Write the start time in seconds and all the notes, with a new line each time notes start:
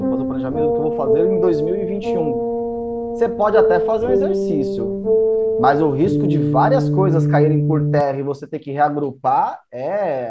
0.00 C4
0.54 A#3
1.03 A3
2.03 A#3
3.51 A3
4.06 G3
5.03 A3
6.04 D3